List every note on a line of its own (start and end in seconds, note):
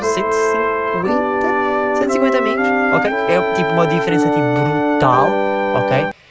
0.00 1.02 A3
0.00 1.03 E4
0.00 1.03 A4
0.00 1.03 C5
1.03 2.07 B3
1.03 2.06 D4
1.03 3.06 G4
1.03 2.04 D5
2.06 2.56 C4
2.06 3.08 C4
2.06 2.56 E5
2.56 3.07 D4
2.56 3.06 F5
3.06 4.08 C#4
3.06 4.08 E4
3.06 5.09 A4
3.06 4.07 G5
4.07 5.09 D4
4.07 6.11 D4
4.07 5.08 F#5
5.11 6.11 G3
5.11 6.11 B4
5.11 6.11 G5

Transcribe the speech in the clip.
150? 150 amigos, ok? É tipo uma diferença tipo brutal, ok?